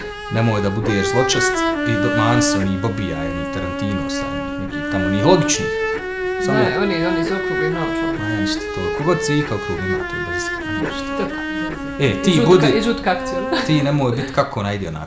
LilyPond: \new Staff \with { instrumentName = "cello" } { \time 4/4 \tempo 4 = 138 gis'2 g'4 fis'8 e'8 | d'2 cis'2~ | cis'2~ cis'8. d'4~ d'16~ | d'8. a'4 fis'2 e'16~ |
e'8. fis'4 e'4 dis'4 gis'16~ | gis'8. a'4 gis'8. fis'8 f'4~ | f'8 dis'8 cis'4 dis'4 cis'4~ | cis'2 c'2 | }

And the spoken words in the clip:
nemoj da budeš zločest i do, man se onih Bobija i onih Tarantinosa i onih nekih tamo onih logičnih. Samo, Ne, oni, oni su okruglim naočalama. ma ja ništa to, kogod cvika okrugli ima to bez zema, ne. Baš ti totalno bez veze. E, ti I žutka- budi- I žutka akcija. Ti nemoj biti kako najde ona